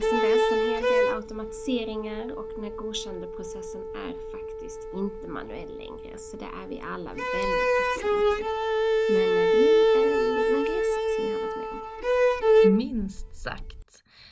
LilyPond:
\new Staff \with { instrumentName = "violin" } { \time 4/4 \tempo 4 = 150 a'2 b'4 a'4~ | a'1~ | a'1~ | a'1~ |
a'2 b'2 | gis'4 a'2.~ | a'1~ | a'2 b'4 a'4 | }